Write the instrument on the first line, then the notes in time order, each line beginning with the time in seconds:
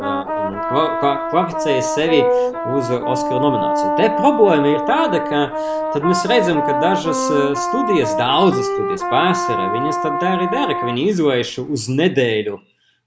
trombone
0.00 C#4
0.27 D#4
0.52 E4
1.51 D#4
2.04 B3
2.52 E4
3.00 D4
5.50 D#4
6.01 F4
6.26 D#4
6.53 D4
7.02 C4
7.52 F4
8.01 D#4
8.27 F4
8.51 G4
8.99 F4